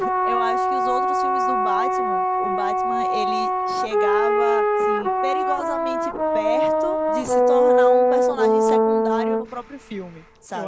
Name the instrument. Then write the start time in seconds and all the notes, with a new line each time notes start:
trombone
0.00 F#4
3.90 G#4
5.04 F#4
5.59 E4
6.15 D#4
7.25 B3
8.34 A3